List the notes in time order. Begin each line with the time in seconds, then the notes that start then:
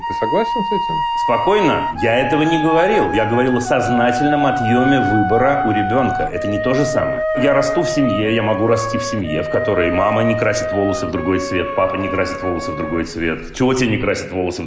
0.00 A#5
1.95 G#5
3.63 F#5
6.31 D#5
8.23 C#5
9.22 D#5
11.12 C#5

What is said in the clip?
Ты согласен с этим? Спокойно. Я этого не говорил. Я говорил о сознательном отъеме выбора у ребенка. Это не то же самое. Я расту в семье, я могу расти в семье, в которой мама не красит волосы в другой цвет, папа не красит волосы в другой цвет, тетя не красит волосы в